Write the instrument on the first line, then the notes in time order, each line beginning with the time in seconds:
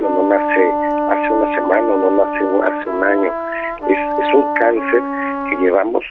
trombone
0.00 D4
2.85 E4
3.81 D4
4.74 C#4